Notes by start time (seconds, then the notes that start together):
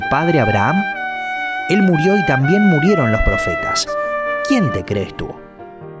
0.00 G5
0.95 F#5
1.92 G5
2.43 F#5
2.87 E5
3.86 D5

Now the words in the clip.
padre Abraham? Él murió y también murieron los profetas. ¿Quién te crees tú?